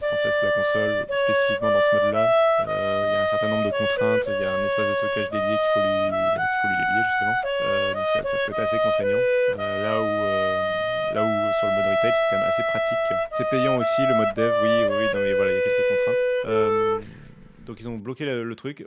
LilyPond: \new Staff \with { instrumentName = "clarinet" } { \time 4/4 \tempo 4 = 113 d''2 cis''4 d''4 | e''4 dis''2 cis''8 b'8 | cis''2 dis''4. e''8 | fis''2 cis''4 dis''8 cis''8 |
dis''4 b'4 dis''2~ | dis''4 e''2.~ | e''4 dis''4 e''4 d''4 | cis''8 b'2~ b'8 a'4 | }